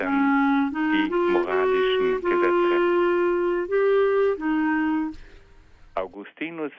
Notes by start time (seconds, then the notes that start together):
0.00 C#4
0.71 D#4
1.08 F4
1.47 F#4
2.21 F4
3.68 G4
4.37 D#4